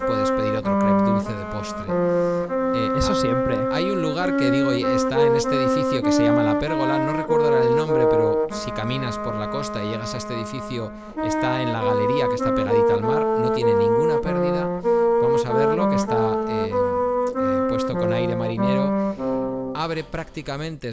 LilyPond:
\new Staff \with { instrumentName = "bassoon" } { \time 4/4 \tempo 4 = 97 c'4 g4 gis4 f4 | c'2~ c'8. cis'4 c'16~ | c'16 ais8 c'4 d'4 dis'4 ais16~ | ais8. dis4 gis2~ gis16~ |
gis2 dis'4 b4 | c'8 ais8 a4 ais4 f4 | ais4 a8 g8 a4 b4 | c'4 f4 g4 c4 | }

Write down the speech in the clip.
puedes pedir otro crepe dulce de postre. Eh, Eso ah, siempre. hay un lugar que digo está en este edificio que se llama La Pérgola, no recuerdo ahora el nombre, pero si caminas por la costa y llegas a este edificio, está en la galería que está pegadita al mar, no tiene ninguna pérdida. Vamos a verlo, que está eh, eh, puesto con aire marinero. Abre prácticamente